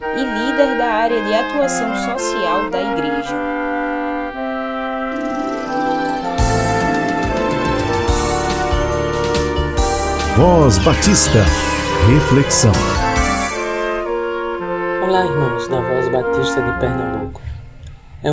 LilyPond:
<<
  \new Staff \with { instrumentName = "flute" } { \time 4/4 \tempo 4 = 111 g''2 gis''4 f''4 | c''4 f''2. | e''2~ e''8 g''4 f''8~ | f''4. c''4 d''4.~ |
d''2. dis''4 | c''1 | f''4 dis''4 cis''4 c''4 | cis''4 c''8 ais'4. gis'4 | }
  \new Staff \with { instrumentName = "oboe" } { \time 4/4 ais'2 c''4 gis'8 c''16 cis''16 | c''4 ais'8 gis'8 g'2~ | g'2.~ g'8 a'8~ | a'4. c''4 ais'4.~ |
ais'1 | gis'2 ais'4 gis'8 ais'8 | c''8 cis''8 c''4 ais'4 a'4 | ais'4 a'4 f'2 | }
  \new Staff \with { instrumentName = "clarinet" } { \time 4/4 dis'2. c'4 | f'8 dis'8 cis'4 d'2 | c'1~ | c'4. f'2~ f'8~ |
f'2. dis'4~ | dis'2 g'4 f'4 | c'4 f'2.~ | f'2 cis'4 c'4 | }
  \new Staff \with { instrumentName = "bassoon" } { \time 4/4 dis2 gis4 f8 g8 | a4 ais4 b2 | c'2~ c'8 e4 f8~ | f4. a4 ais4.~ |
ais2~ ais8 gis8 g4 | gis2 e4 f8 g8 | a8 g8 a4 ais4 f4 | ais4 f4 ais4 f4 | }
>>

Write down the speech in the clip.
e líder da área de atuação social da igreja. Voz Batista. Reflexão. Olá, irmãos da Voz Batista de Pernambuco. É